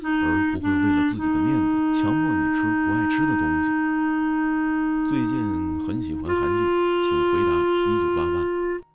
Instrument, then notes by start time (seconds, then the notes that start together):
clarinet
0.00 D#4
0.60 D4
1.15 D#4
6.25 F4